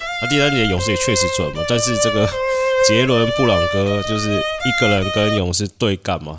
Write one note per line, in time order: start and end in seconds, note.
0.00 0.77 F5
0.77 1.54 C5
1.55 2.31 D5
2.31 3.07 C5
3.07 3.84 D5
3.86 4.60 D#5
4.60 4.98 F5
5.01 5.38 D#5